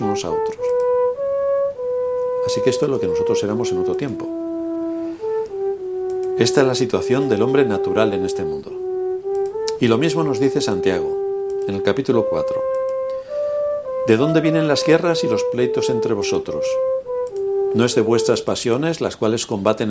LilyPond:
\new Staff \with { instrumentName = "horn" } { \time 4/4 \tempo 4 = 104 g'8 a'8 b'4 cis''4 b'4~ | b'4 ais'4 fis'4 e'4~ | e'4 a'8 g'8 fis'2 | g'2. fis'4 |
g'8 a'8 g'2.~ | g'4 c''2 d''4 | c''8 e''8 d''8 c''8 b'4 a'4 | g'8 c''4 b'8 g'4 a'4 | }